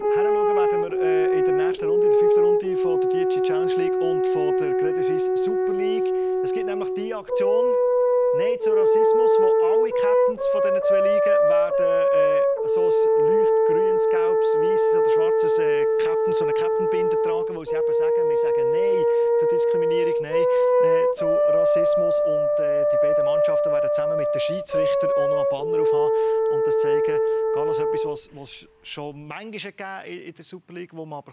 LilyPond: \new Staff \with { instrumentName = "horn" } { \time 4/4 \tempo 4 = 68 gis'4 fis'4 gis'4 fis'4~ | fis'1~ | fis'16 b'4. a'4. b'8 cis''16~ | cis''16 d''4 cis''4 a'4.~ a'16~ |
a'1 | ais'2. b'4 | d''1 | cis''4 a'2. | }